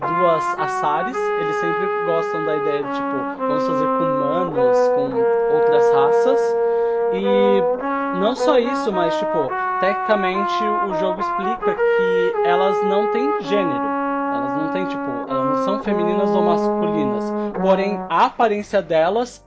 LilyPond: \new Staff \with { instrumentName = "trombone" } { \time 4/4 \tempo 4 = 106 f'4 fis'4 gis'2~ | gis'4 cis'4 c'2 | b4 ais2.~ | ais8. b4 cis'4 b8 cis'8 dis'16~ |
dis'8. fis'4. f'4 dis'8 f'16~ | f'16 fis'16 gis'16 ais'4 gis'2 cis'16~ | cis'2. c'4 | gis2. fis4 | }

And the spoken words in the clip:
duas assares. Eles sempre gostam da ideia de, tipo, vamos fazer com humanos, com outras raças. E não só isso, mas tipo, tecnicamente o jogo explica que elas não têm gênero. Elas não têm, tipo, elas não são femininas ou masculinas. Porém, a aparência delas